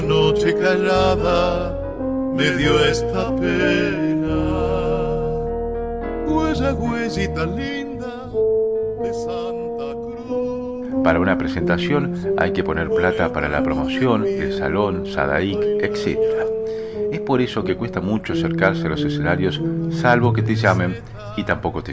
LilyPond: \new Staff \with { instrumentName = "tuba" } { \time 4/4 \tempo 4 = 92 gis2 cis'4 c'4 | ais4 c'8 d'8 dis'4 ais4~ | ais1~ | ais8. a4 ais2 b16~ |
b8. c'4 f4 g4 a16~ | a16 b8 c'4 g2 gis16~ | gis8. a4~ a16 gis4 fis4 | e4 d4 e4 a,4 | }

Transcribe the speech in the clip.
noche callada me dio esta pena. Huella, huellita linda de Santa. Para una presentación hay que poner plata para la promoción, el salón, Sadaic, etc. Es por eso que cuesta mucho acercarse a los escenarios, salvo que te llamen y tampoco te